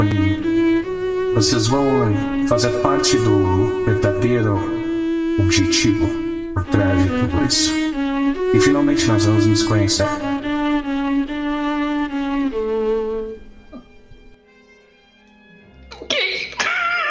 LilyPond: \new Staff \with { instrumentName = "viola" } { \time 4/4 \tempo 4 = 144 dis'4 e'4 fis'2 | gis'4 cis'4 fis'2~ | fis'2. e'4~ | e'1 |
cis'4 b8 cis'8 dis'4 cis'4 | fis'4 e'2. | d'8 cis'8 d'4 cis'4 d'4~ | d'4 cis'4 a2 | }